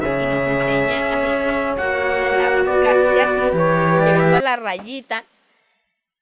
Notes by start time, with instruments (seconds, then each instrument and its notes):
0.00 cello C#3 G#4, horn C#5, trumpet E5
0.89 cello C#4
1.77 cello A#3 F#4, trumpet F#5
2.65 cello B3, horn B4, trumpet D5
3.52 cello E3 G4, trumpet C#5
3.99 trumpet D5
4.19 trumpet E5